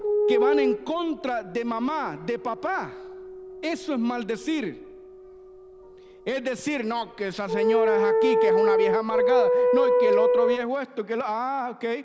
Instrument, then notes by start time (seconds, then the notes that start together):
horn
0.00 G#4
0.78 F#4
7.47 A4
9.10 B4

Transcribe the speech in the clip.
que van en contra de mamá, de papá. Eso es maldecir. Es decir, no, que esa señora es aquí, que es una vieja amargada. No, y que el otro viejo esto, que ah, ok.